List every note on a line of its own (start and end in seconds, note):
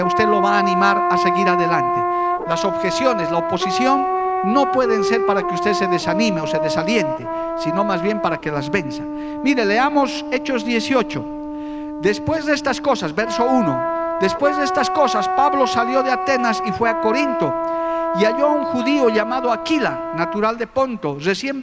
0.00 2.40 F4
2.41 3.61 E4
3.61 4.81 F#4
4.81 5.41 G4
5.41 6.01 F4
6.01 7.21 D#4
7.21 8.40 E4
8.40 13.20 D4
13.20 14.40 E4
14.43 16.81 F#4
16.81 20.41 E4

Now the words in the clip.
a usted lo va a animar a seguir adelante. Las objeciones, la oposición, no pueden ser para que usted se desanime o se desaliente, sino más bien para que las venza. Mire, leamos Hechos 18. Después de estas cosas, verso 1, después de estas cosas, Pablo salió de Atenas y fue a Corinto y halló a un judío llamado Aquila, natural de Ponto, recién